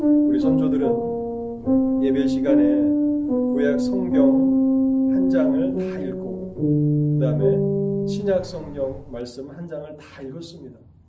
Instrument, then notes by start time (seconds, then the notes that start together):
tuba
0.00 D4
0.41 C4
0.81 A#3
1.66 C4
2.46 D4
3.28 B3
4.10 C4
5.73 F#3
6.58 D3
7.39 G3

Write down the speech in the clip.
우리 선조들은 예배 시간에 구약 성경 한 장을 다 읽고 그 다음에 신약 성경 말씀 한 장을 다 읽었습니다.